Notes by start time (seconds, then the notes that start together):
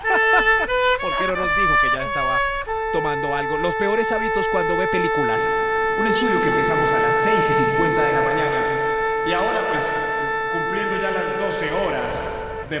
0.03 A4
0.67 B4
0.98 C#5
1.34 D5
1.98 C#5
2.66 A4